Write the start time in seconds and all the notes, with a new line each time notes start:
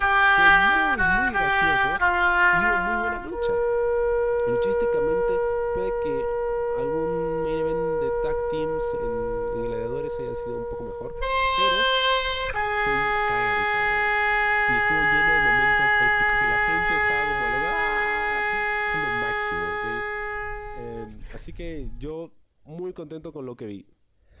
0.00 G4
0.97 F#4
1.33 G4
1.99 F4
3.31 A#4
11.21 C5
12.53 G#4